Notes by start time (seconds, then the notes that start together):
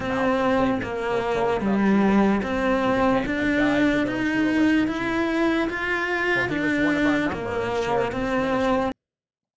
0.00 C4
0.83 A#3
1.60 G3
2.42 C4
3.26 D4
4.07 D#4
4.87 E4
5.69 F4
6.49 D4
7.32 A#3
8.12 C4